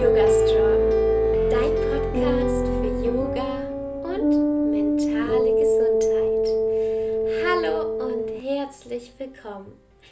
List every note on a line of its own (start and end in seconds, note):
0.00 2.11 A3
2.13 3.19 B3
3.19 4.19 C#4
4.19 5.24 D4
5.27 8.40 A3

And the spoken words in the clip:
Yoga Strong, dein Podcast für Yoga und mentale Gesundheit. Hallo und herzlich willkommen.